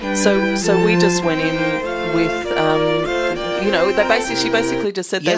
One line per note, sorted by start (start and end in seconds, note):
0.00 0.61 G3
0.00 0.31 D4
0.00 0.61 B4
0.00 0.62 G5
0.33 0.61 E4
0.61 1.22 F3
0.61 1.22 F4
0.61 0.93 A4
0.61 1.22 A5
0.93 2.43 C5
1.22 1.54 C4
1.22 1.83 D#4
1.22 1.82 G5
1.54 1.80 A#3
1.80 2.41 A3
1.80 4.25 F4
1.80 2.44 F5
2.43 3.03 A#3
2.43 3.04 A#4
2.43 3.05 D5
3.05 3.34 A3
3.05 3.35 C5
3.05 3.35 F5
3.34 3.64 A#3
3.34 3.63 D5
3.34 4.85 G5
3.63 4.25 C4
3.63 3.93 C5
3.96 4.11 A#4
4.11 4.26 A4
4.25 4.85 C3
4.25 4.85 E4
4.25 4.85 A#4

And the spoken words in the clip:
So so we just went in with, um, you know, they basically she basically just said Yeah.